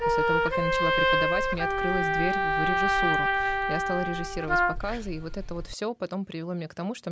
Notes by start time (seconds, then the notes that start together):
0.00 A#4
0.50 C5
1.58 G4
4.47 F4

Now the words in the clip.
После того, как я начала преподавать, мне открылась дверь в режиссуру. Я стала режиссировать показы, и вот это вот все потом привело меня к тому, что